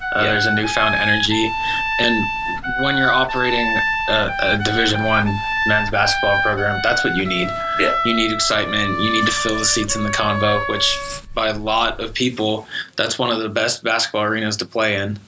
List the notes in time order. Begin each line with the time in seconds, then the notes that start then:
0.00 F#5
0.62 G#5
1.29 A5
2.63 F#5
3.28 A5
4.27 G5
4.59 F#5
4.93 G5
5.25 A5
5.93 G5
6.56 F#5
7.25 E5
8.54 D5
9.88 C#5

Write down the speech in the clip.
Uh, Yeah. There's a newfound energy, and when you're operating a, a Division One men's basketball program, that's what you need. Yeah. You need excitement. You need to fill the seats in the convo, which by a lot of people, that's one of the best basketball arenas to play in.